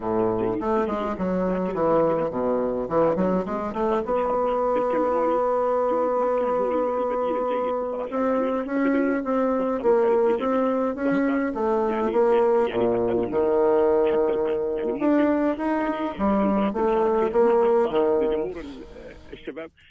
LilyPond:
\new Staff \with { instrumentName = "bassoon" } { \time 4/4 \tempo 4 = 104 a,4 a8 gis8 fis4 e4 | b,4 e8 fis8 gis8 a8 b4~ | b1~ | b2 c'4 cis'4 |
c'4 ais4 c'4 cis'4 | a4 ais4 ais,4 dis4~ | dis2 d'4 dis'4 | g4 a4 ais4 dis4 | }